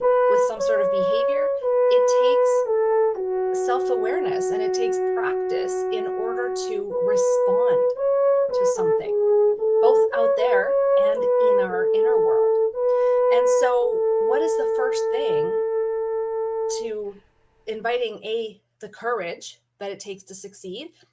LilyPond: \new Staff \with { instrumentName = "horn" } { \time 4/4 \tempo 4 = 113 b'4 cis''2 b'4~ | b'4 a'4 fis'2~ | fis'1~ | fis'4 b'2 cis''4 |
b'8 a'8 gis'4 a'4 cis''8 b'8 | cis''4 b'4 a'2 | b'2 a'2~ | a'1 | }